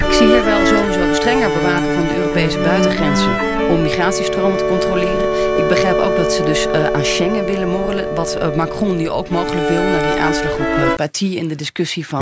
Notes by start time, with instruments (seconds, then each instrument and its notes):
0.00 cello D4, viola F#4, violin A4 D5
0.41 cello C#4, viola E4, violin E5
0.84 cello D4, viola D4, violin F#5
1.25 cello D3
2.32 cello E3
2.52 cello F#3, violin D5
2.95 cello G3, violin B4 E5
3.37 cello A3, viola C#4, violin A4
3.58 violin D5
3.78 cello D3, viola A3, violin F#4
9.29 viola D4, violin A4 F#5
10.14 cello D4
10.57 cello C#4, viola E4, violin E5
10.79 violin B4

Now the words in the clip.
ik zie hier wel sowieso strenger bewaken van de Europese buitengrenzen om migratiestromen te controleren. Ik begrijp ook dat ze dus eh, aan Schengen willen morrelen. Wat eh, Macron nu ook mogelijk wil. Na die aanslag op eh Paty in de discussie van...